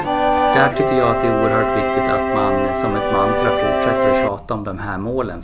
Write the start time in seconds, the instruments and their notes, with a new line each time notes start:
0.00 cello B3, saxophone D4, violin D5, flute G5
0.70 cello C4, saxophone G4, violin C5, flute E5
2.90 cello B3, flute D5, violin D5
3.61 cello C4, flute E5
3.95 violin C5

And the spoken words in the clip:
där tycker jag att det är oerhört viktigt att man som ett mantra fortsätter att tjata om de här målen.